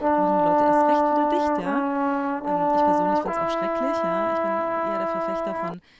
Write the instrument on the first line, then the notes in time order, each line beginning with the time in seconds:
trombone
0.00 D4
1.63 C#4
2.42 D4
3.27 E4